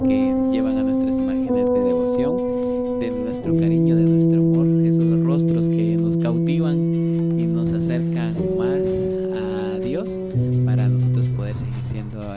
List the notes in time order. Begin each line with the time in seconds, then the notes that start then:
0.00 C4
1.46 B3
3.43 E3
8.37 F#3
10.33 B2